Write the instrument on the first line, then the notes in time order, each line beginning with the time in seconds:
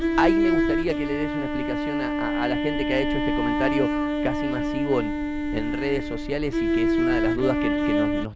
viola
0.00 E4
0.87 D4
6.52 E4
7.40 D4